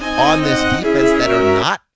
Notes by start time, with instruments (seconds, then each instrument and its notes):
0.00 cello C4, viola D#4, violin D#5 G#5
0.42 violin F#5
0.82 cello C#4, viola E4, violin G#4 E5
1.23 viola F#4, violin A#4